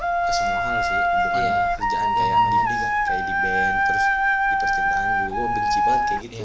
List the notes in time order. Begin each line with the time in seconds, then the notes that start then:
0.00 F5
1.80 A#5
2.66 G#5
3.09 G5
5.31 G#5